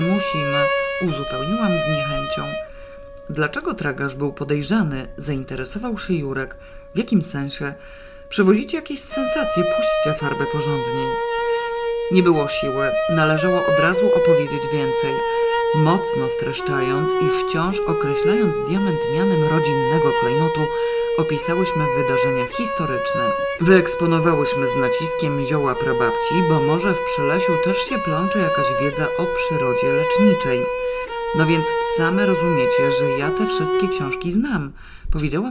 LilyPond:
\new Staff \with { instrumentName = "violin" } { \time 4/4 \tempo 4 = 56 cis''4 dis''4. cis''4.~ | cis''1~ | cis''8 dis''4 ais'2 dis''8~ | dis''8 cis''8 b'8 ais'2 fis'8~ |
fis'8 gis'4 ais'2~ ais'8 | b'4 cis''4 b'2 | ais'4 b'4 cis''4 b'4~ | b'4 ais'4 b'4 fis'4 | }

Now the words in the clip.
musimy, uzupełniłam z niechęcią. Dlaczego tragarz był podejrzany? Zainteresował się Jurek. W jakim sensie? Przywozicie jakieś sensacje, puśćcie farbę porządniej. Nie było siły, należało od razu opowiedzieć więcej. Mocno streszczając i wciąż określając diament mianem rodzinnego klejnotu, opisałyśmy wydarzenia historyczne. Wyeksponowałyśmy z naciskiem zioła prababci, bo może w Przylesiu też się plącze jakaś wiedza o przyrodzie leczniczej. No więc same rozumiecie, że ja te wszystkie książki znam, powiedziała